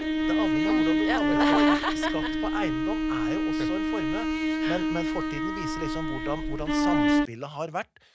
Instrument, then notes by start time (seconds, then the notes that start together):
viola
0.00 D#4
1.18 D4
1.81 D#4
6.66 D4